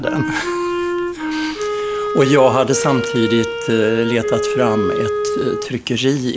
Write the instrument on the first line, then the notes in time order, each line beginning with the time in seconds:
clarinet
0.00 D#4
0.42 F4
1.15 D#4
1.54 G#4
2.68 A#4
4.19 G#4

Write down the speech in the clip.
den. och jag hade samtidigt eh, letat fram ett eh, tryckeri